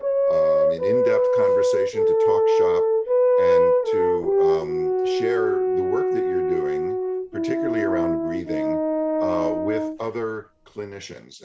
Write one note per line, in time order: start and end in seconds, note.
0.00 0.77 C#5
0.78 1.93 B4
1.93 3.06 A4
3.06 3.83 B4
3.83 4.22 A4
4.23 4.60 G4
4.60 7.29 F#4
7.32 8.44 E4
8.44 9.98 D#4